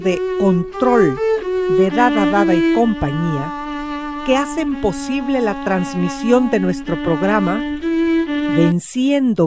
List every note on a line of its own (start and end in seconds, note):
0.00 0.71 F#4
0.72 1.16 G4
1.16 1.40 A4
1.41 1.88 F#4
1.90 2.34 D4
2.34 2.80 E4
2.80 4.69 D4
4.71 6.84 C#4
6.85 7.80 D4
7.82 8.26 E4
8.26 8.72 D4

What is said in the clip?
de Control de Dada Dada y compañía que hacen posible la transmisión de nuestro programa Venciendo